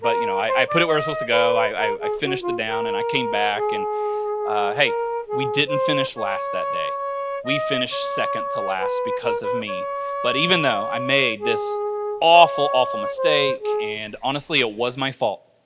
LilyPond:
\new Staff \with { instrumentName = "saxophone" } { \time 4/4 \tempo 4 = 137 ais'4 c''8 d''8 dis''4 b'4 | ais'8 gis'8 fis'8 f'8 ais'2 | gis'2. ais'4 | gis'4 c''4 cis''2~ |
cis''4 dis''4 cis''2 | b'4 ais'8 b'8 cis''2~ | cis''2 gis'2 | cis''2 c''4 gis'4 | }